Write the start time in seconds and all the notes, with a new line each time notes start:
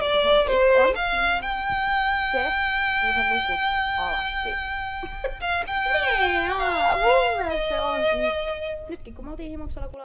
0.00 D5
0.47 C5
0.95 F5
1.41 G5
5.40 F5
5.66 G5
6.58 F5
7.49 D#5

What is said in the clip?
mikä sun ik on? No. Se, kun sä nukut alasti. Nea! Mun mielestä se on ik. Nytkin kun me oltiin himoksella kuule